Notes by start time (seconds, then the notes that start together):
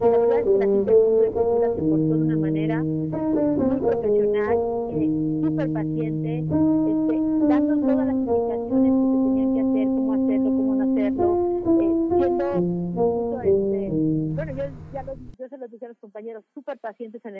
0.00 A#3
0.44 G3
0.86 A3
1.35 A#3
1.77 D#3
3.12 D#4
3.35 D4
3.58 C4
3.82 A#3
4.02 G#3
4.47 A#3
4.92 D#3
6.50 D#4
7.40 D4
7.82 C4
8.26 A#3
8.69 C4
11.18 F4
11.65 E4
12.10 F4
12.53 F3
12.96 A#3
13.43 G3
13.87 D#3